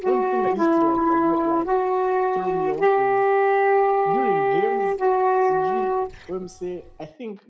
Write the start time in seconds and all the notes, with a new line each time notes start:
0.00 F#4
0.55 E4
1.64 F#4
2.77 G4
4.96 F#4